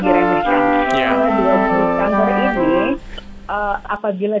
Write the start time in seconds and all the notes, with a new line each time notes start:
0.00 D4 F4 A4 F5
0.43 B3 D4 G4
0.84 C4 E5
1.07 B3
1.27 A3 A4
1.49 G3
1.68 F3 D5
2.10 G3 B3 G4
2.52 C3 E4 C5